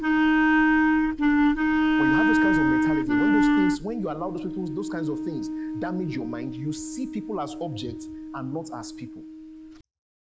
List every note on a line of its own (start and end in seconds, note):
0.00 1.12 D#4
1.18 1.54 D4
1.54 3.04 D#4
3.06 3.76 D4
3.76 9.76 D#4